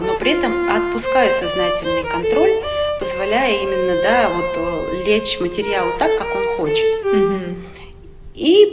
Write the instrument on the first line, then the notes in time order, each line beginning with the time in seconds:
violin
0.00 A4
0.21 F4
1.02 C5
1.42 D5
1.83 C5
2.03 A#4
2.22 A4
2.62 D5
3.00 C5
5.60 A#4
6.02 A4
6.21 A#4
6.66 A4
7.02 G4